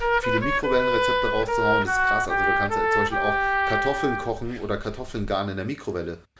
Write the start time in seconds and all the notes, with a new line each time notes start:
0.00 A#4
0.22 B4
0.40 C#5
0.63 B4
1.47 A#4
1.86 F#4
2.28 G4
2.69 A4
3.11 G4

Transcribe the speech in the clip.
viele Mikrowellenrezepte rauszuhauen. Das ist krass. Also, da kannst du zum Beispiel auch Kartoffeln kochen oder Kartoffeln garen in der Mikrowelle.